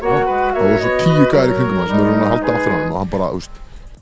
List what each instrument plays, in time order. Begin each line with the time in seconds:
0.00 bassoon A#3, clarinet F#4, oboe C#5, flute F#5
0.25 bassoon G#3, oboe B4
0.53 bassoon A#3, oboe C#5, flute E5
0.79 bassoon B3, flute D#5
1.08 oboe B4
1.32 bassoon F#3, oboe A#4, flute C#5
1.86 bassoon G3, clarinet D#4, flute D#5
2.41 bassoon G#3, oboe G#4, flute B4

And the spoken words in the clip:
Já, það voru svo tíu gæri kringum hann sem eru að halda aftur hann og hann bara, úst,